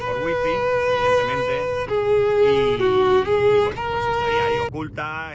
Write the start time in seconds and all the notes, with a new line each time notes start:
0.00 B4
1.88 G#4
2.79 F#4
3.25 G#4
3.76 A#4